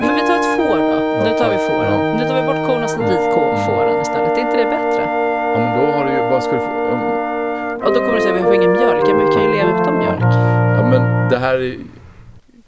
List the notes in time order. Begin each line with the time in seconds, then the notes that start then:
0.00 D4 F4 A#4 G#5
0.57 D#4 G5
0.64 D#4
1.80 D#3
2.99 A#3 D4 F5
7.78 C4 D#5
7.84 G3
8.09 A3 F4
8.41 A#3 D5
8.96 D#3 G4 C5
9.57 F3 A3 F4
9.91 D#4
10.17 A#2 F3 D4 A#4